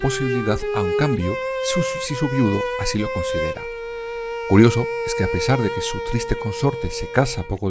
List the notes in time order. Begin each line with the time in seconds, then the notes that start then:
0.00 G4
0.60 G#4
1.19 C5
2.07 B4
2.97 C5
3.54 A#4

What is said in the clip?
posibilidad a un cambio si su viudo así lo considera. Curioso es que a pesar de que su triste consorte se casa poco